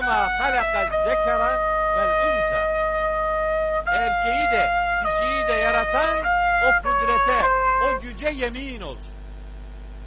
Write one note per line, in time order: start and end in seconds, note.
0.00 0.59 F#5
0.59 0.89 E5
0.90 3.85 D#5
3.85 5.04 F5
5.04 6.23 D#5
6.23 6.82 F5
6.84 7.42 C#5
7.42 8.01 C5